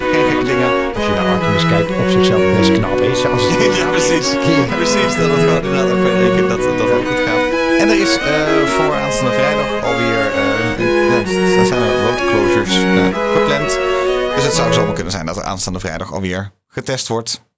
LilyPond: <<
  \new Staff \with { instrumentName = "violin" } { \time 4/4 \tempo 4 = 128 b'4 cis''4 dis''4 e''4 | cis''2 b'2~ | b'4 cis''4 e''2 | cis''2 b'4 fis''4 |
gis''4 fis''4 e''4 dis''4~ | dis''4 f''4 fis''4 gis''4 | ais''4 gis''2 fis''4 | e''2 dis''4 cis''4 | }
  \new Staff \with { instrumentName = "violin" } { \time 4/4 fis'2 b'2~ | b'4 ais'4 fis'2~ | fis'2 b'4 gis'4 | fis'2. b'4~ |
b'4 cis''8 dis''8 gis'8 ais'8 c''4~ | c''4 cis''2 b'4 | ais'4 dis''4 cis''8 b'8 ais'4 | b'4 cis''4. b'4. | }
  \new Staff \with { instrumentName = "viola" } { \time 4/4 dis'4 cis'4 gis'2 | fis'4. e'8 d'2~ | d'4 cis'4 b2 | ais2 dis'2 |
e'4. dis'8 e'8 fis'8 gis'4~ | gis'2 cis'8 dis'8 f'4 | fis'2 f'4 cis'4 | gis'4 fis'4. gis'16 a'16 gis'4 | }
  \new Staff \with { instrumentName = "cello" } { \time 4/4 b4 ais4 gis8 fis8 e4 | fis4 fis,4 b,2 | b4 ais4 gis4 e4 | fis2 b,4 b4 |
e'4 ais8 c'8 cis'4 gis4~ | gis4 cis'4 ais4 gis4 | fis4 b4 cis'4 fis4 | gis4 ais4 b4 e4 | }
>>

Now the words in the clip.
Geen gekke dingen. als je naar Artemis kijkt, op zichzelf best knap is. Als het ja, precies. Precies, dat het gewoon inderdaad ook gewoon in één keer dat, dat wel goed gaat. En er is eh, voor aanstaande vrijdag alweer, eh, ja, zijn er road closures eh, gepland. Dus het zou zomaar kunnen zijn dat er aanstaande vrijdag alweer getest wordt.